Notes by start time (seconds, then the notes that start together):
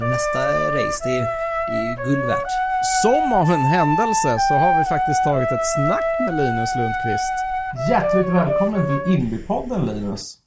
0.00 D5
0.99 E5
1.97 C#5
2.44 F#5
3.41 A5
4.36 G5
4.84 F#5
5.32 E5
6.29 F#5
7.75 E5
8.00 D5
8.22 C#5
8.46 D5
8.73 C#5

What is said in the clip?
nästa race. Det är, det är ju guld värt. Som av en händelse så har vi faktiskt tagit ett snack med Linus Lundqvist. Hjärtligt välkommen till Indiepodden Linus.